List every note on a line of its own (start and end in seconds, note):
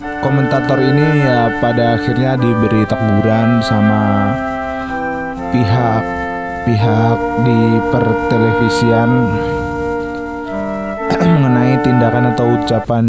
0.00 2.34 D3
0.00 2.85 D4
0.00 2.37 A4
0.00 2.38 F#5
2.34 2.82 B3
2.34 5.35 G4
2.34 2.86 D5
2.85 4.86 C4
2.85 6.77 C4
2.85 4.87 E5
4.86 5.34 E3
4.86 5.35 G5
5.35 6.77 F3
5.35 6.78 A4
5.35 10.45 F5
6.77 10.46 A#3
6.77 10.94 D4
6.77 10.95 A#4
10.45 10.98 G3
10.45 11.40 E5
10.96 11.45 A3
10.96 11.45 C#4
10.96 12.85 A4
11.42 12.39 D3
11.42 12.85 D4
11.42 12.85 F#5
12.39 12.85 D4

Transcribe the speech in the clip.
komentator ini ya pada akhirnya diberi teguran sama pihak pihak di pertelevisian mengenai tindakan atau ucapan